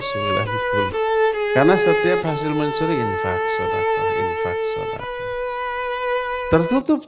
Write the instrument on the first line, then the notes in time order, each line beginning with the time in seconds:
violin
0.00 C#5
0.45 B4
0.92 A4
1.33 G#4
2.25 A4
4.99 B4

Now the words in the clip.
sembilan puluh. Karena setiap hasil mencuri infak sodako, infak sodako. Tertutup